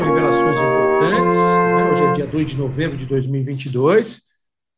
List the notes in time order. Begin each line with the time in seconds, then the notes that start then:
0.00 A#3 C#4 F4 C#5
0.55 D#4 G4
1.11 F3 F4 A4 C5